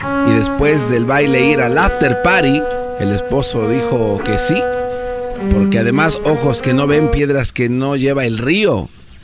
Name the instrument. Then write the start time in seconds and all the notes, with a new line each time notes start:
double bass
0.01 C#4
0.61 G#3
1.21 A#3
1.82 B3
3.60 A#3
4.21 B3
5.38 G3
5.98 G#3
6.29 A#3
6.59 C4
6.91 A#3